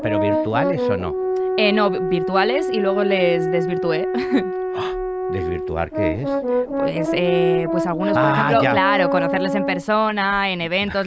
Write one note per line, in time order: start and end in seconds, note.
0.00 0.49 D#4
0.52 0.74 C#4
0.74 0.99 B3
1.02 5.91 F#4
5.91 6.16 D#4
6.20 6.42 C#4
6.42 6.66 B3
6.68 6.92 C#4
6.93 7.05 D#4
7.05 7.16 E4
7.16 7.64 F#4
7.64 7.89 E4
7.91 8.38 D#4
8.38 9.85 C#4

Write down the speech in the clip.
pero virtuales o no. Eh, no, virtuales y luego les desvirtué. ¿Desvirtuar qué es? Pues, eh, pues algunos, por Ah, ejemplo, ya. claro, conocerles en persona, en eventos